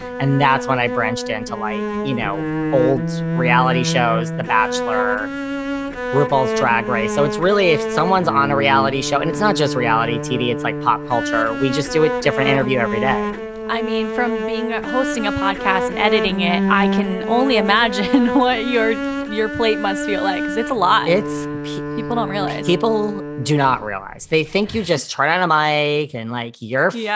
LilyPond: \new Staff \with { instrumentName = "cello" } { \time 4/4 \tempo 4 = 81 b2 gis4 dis4 | e2 b4 cis'4 | b8 a8 gis4 a4 a,4 | d2. d'8 cis'8 |
b8 a8 gis4 a2 | d'8 cis'8 b8 a8 g4 a4 | b4 cis'4 d'2 | d1 | }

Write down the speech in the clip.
And that's when I branched into like, you know, old reality shows, The Bachelor, RuPaul's Drag Race. So it's really if someone's on a reality show, and it's not just reality TV, it's like pop culture. We just do a different Yeah. interview every day. I mean, from being hosting a podcast and editing it, I can only imagine what your your plate must feel like because it's a lot. It's pe- People don't realize. people do not realize. They think you just turn on a mic and like you're Yeah.